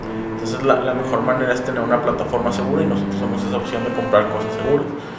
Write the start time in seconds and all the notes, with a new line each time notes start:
0.00 A2
0.61 B2
0.90 C3
1.20 D3
1.52 C3
1.77 D3
2.10 D2
2.40 G2
3.62 C4
4.22 A3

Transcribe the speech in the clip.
Entonces la, la, mejor manera es tener una plataforma segura y nosotros tenemos esa opción de comprar cosas seguras.